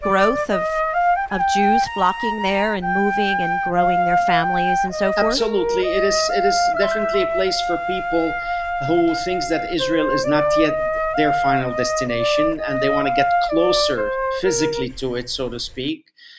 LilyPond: \new Staff \with { instrumentName = "flute" } { \time 4/4 \tempo 4 = 129 d''4 dis''4 f''8 g''16 gis''16 g''4 | ais''2 g''2 | f''4. g''4 dis''4 ais'8~ | ais'8 dis''4 f''4 e''4. |
f''1~ | f''4 c''4 d''4 dis''4 | f''4 dis''4 d''4 dis''4 | f''4 d''4 c''4 ais'4 | }